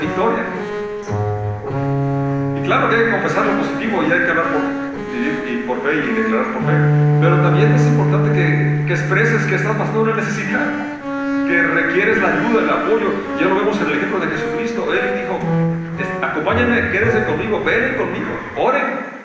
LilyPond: \new Staff \with { instrumentName = "double bass" } { \time 4/4 \tempo 4 = 109 fis4 gis4 gis,4 cis4~ | cis2 cis'4 c'4 | cis'4 gis2 a4 | d1~ |
d2. d'4 | cis'2 d'2 | cis'4 d'4 ais4 b4 | e4 fis4 fis,4 b,4 | }